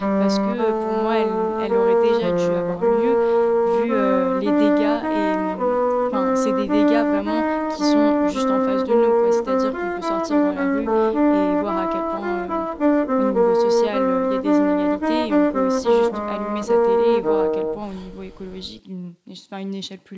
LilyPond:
\new Staff \with { instrumentName = "bassoon" } { \time 4/4 \tempo 4 = 108 g4 a2 ais4 | f4 ais2 c'4 | d'4 dis'4 b4 c'4 | d'4 dis'4 d'4 c'4 |
ais4 c'8 f'8 e'8 d'8 cis'8 a8 | d'4 e'4 f'8 e'8 d'8 c'8 | ais4 c'4 d'4 dis'8 d'8 | c'8 ais8 gis4 ais4 dis4 | }